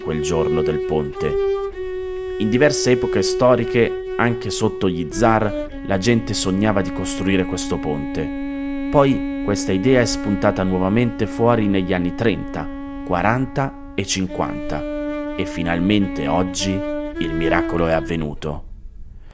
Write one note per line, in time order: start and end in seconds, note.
0.00 1.12 F#4
1.14 1.71 G4
1.73 5.11 F#4
5.11 5.39 E4
5.40 5.68 D4
5.69 14.26 C#4
14.27 15.99 D4
15.99 16.56 C#4
16.59 17.14 D4
17.14 18.28 E4